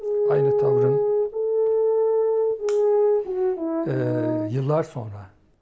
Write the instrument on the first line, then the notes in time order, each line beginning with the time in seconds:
horn
0.00 G#4
1.32 A4
2.58 G#4
3.25 F#4
3.56 E4
3.89 D#4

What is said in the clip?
aynı tavrın e, yıllar sonra,